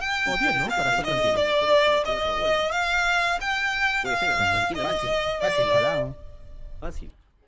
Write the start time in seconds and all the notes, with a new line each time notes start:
0.00 G5
0.69 F5
1.03 D#5
1.35 D5
2.05 D#5
2.71 F5
3.40 G5
4.04 F5
4.74 D#5
5.40 D5